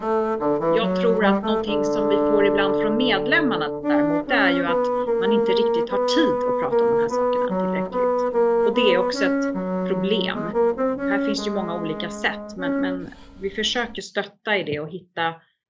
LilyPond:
\new Staff \with { instrumentName = "bassoon" } { \time 4/4 \tempo 4 = 148 a4 d8 e8 fis4 g8 a8 | d1~ | d4. d'4 cis'4 b8~ | b8 ais2 b4.~ |
b8 ais4 b4 fis4 b8~ | b8 ais4 b4 cis'4 fis8~ | fis4. gis8 ais8 c'8 cis'4 | gis2. cis'4 | }